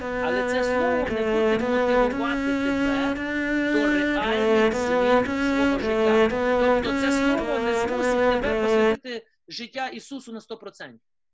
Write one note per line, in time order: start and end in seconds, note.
0.00 1.05 B3
1.09 1.60 A3
1.60 2.11 B3
2.11 3.16 C#4
3.16 4.21 D4
4.23 4.72 A3
4.72 5.24 B3
5.25 5.78 C#4
5.81 6.30 A3
6.30 6.82 B3
6.85 7.38 C#4
7.38 7.89 A#3
7.89 8.41 B3
8.44 8.95 A3